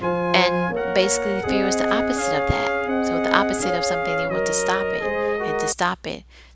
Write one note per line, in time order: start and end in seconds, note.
0.00 0.69 F3
0.00 0.72 F4
0.00 0.69 C5
0.00 0.73 G#5
0.69 1.40 A#3
0.69 1.40 C#5
0.75 1.42 A#4
0.75 2.17 F#5
1.42 2.15 C4
1.42 4.28 G#4
1.42 2.14 D#5
2.14 2.86 C#4
2.14 2.86 C#5
2.14 2.88 F5
2.86 3.57 C4
2.86 3.59 D#5
2.86 3.60 F#5
3.59 4.28 C#4
3.59 5.01 C#5
3.59 4.29 F5
4.28 4.99 F#3
4.28 5.00 A#4
4.28 5.72 D#5
5.00 5.72 G#3
5.00 5.35 G#4
5.00 5.37 C5
5.38 5.72 F#4
5.38 5.72 A#4